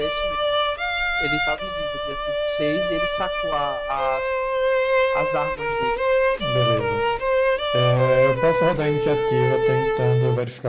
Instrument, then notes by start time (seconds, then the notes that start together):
violin
0.00 D5
0.77 F5
1.58 D5
3.96 C5
5.57 A#4
5.97 C5
6.40 D5
6.79 A#4
7.19 C5
7.58 D5
7.96 C5
8.35 B4
8.80 A4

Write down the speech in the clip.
é isso mesmo. Ele tá visível diante de vocês e ele sacou a, as, as armas dele. Beleza. É, eu posso rodar a iniciativa tentando verificar